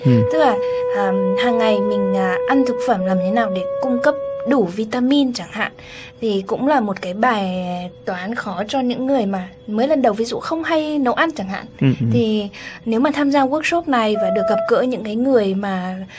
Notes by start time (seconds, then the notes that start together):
0.00 B4
2.95 C#5
4.70 B4
14.13 E5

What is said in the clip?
Ừ. Tức là à, hàng ngày mình à, ăn thực phẩm làm thế nào để cung cấp đủ vitamin chẳng hạn. Thì cũng là một cái bài toán khó cho những người mà mới lần đầu ví dụ không hay nấu ăn chẳng hạn うんうん。thì nếu mà tham gia workshop này và được gặp gỡ những cái người mà